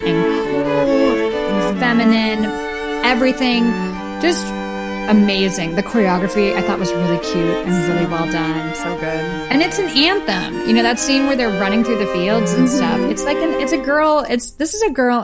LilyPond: <<
  \new Staff \with { instrumentName = "violin" } { \time 4/4 \tempo 4 = 137 a'4. b'8 cis''4 d''4 | e''4 fis''2. | a''4 g''2.~ | g''2~ g''8 f''4 d''8~ |
d''8 dis''4 f''4 g''4 f''8~ | f''8 g''2. gis''8 | ais''4 gis''4 g''4 dis''4 | d''2 c''2 | }
  \new Staff \with { instrumentName = "violin" } { \time 4/4 e'4 fis'8 gis'8 a'4. gis'8 | a'1~ | a'4 b'2.~ | b'4. c''2 ais'8~ |
ais'8 a'4 ais'2~ ais'8~ | ais'1~ | ais'4 dis''4 d''4 c''4~ | c''4 b'4 g'2 | }
  \new Staff \with { instrumentName = "viola" } { \time 4/4 cis'4 d'4 e'4 d'4 | cis'4 d'2.~ | d'1~ | d'4. dis'4 f'4.~ |
f'8 dis'4 f'4 dis'4. | d'8 dis'2.~ dis'8 | f'4 dis'4 g'2 | gis'4 g'8 f'8 dis'2 | }
  \new Staff \with { instrumentName = "cello" } { \time 4/4 a4 d4 a4 b4 | a4 d'2. | fis4 g2.~ | g4. c'8 ais8 a4 ais8~ |
ais8 c'4 d'4 dis'4 ais8~ | ais8 dis2~ dis16 dis'4~ dis'16 | d'4 c'4 b4 c'4 | f4 g4 c'2 | }
>>